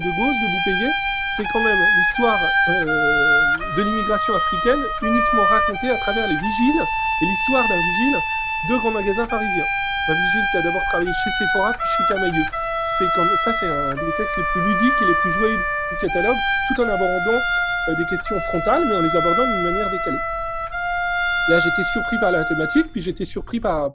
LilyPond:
\new Staff \with { instrumentName = "oboe" } { \time 4/4 \tempo 4 = 84 g''2 gis''4 g''4 | f''4 dis''2 d''4 | g''4 a''2.~ | a''4 g''2~ g''8 fis''8~ |
fis''8 e''8 fis''16 g''16 e''2 d''8~ | d''2~ d''8 g''4 f''8~ | f''4. e''2~ e''8~ | e''4 f''2. | }